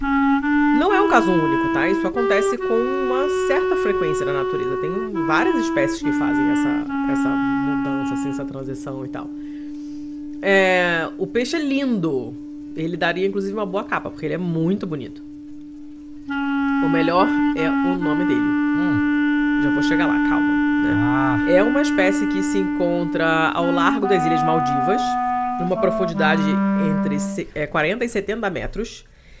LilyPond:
\new Staff \with { instrumentName = "clarinet" } { \time 4/4 \tempo 4 = 70 cis'8 d'8 e'4. g'8 fis'4~ | fis'2 e'4 d'4 | cis'2 d'2~ | d'1~ |
d'2. cis'4 | d'8 cis'8 d'2.~ | d'2.~ d'8 cis'8 | b2 a8 g4. | }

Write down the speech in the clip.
Não é um caso único, tá? Isso acontece com uma certa frequência na natureza. Tem várias espécies que fazem essa, essa mudança, assim, essa transição e tal. É, o peixe é lindo. Ele daria, inclusive, uma boa capa, porque ele é muito bonito. O melhor é o nome dele. hum. Já vou chegar lá, calma. Né? Ah, É uma espécie que se encontra ao largo das Ilhas Maldivas, numa profundidade entre se- é, 40 e 70 metros.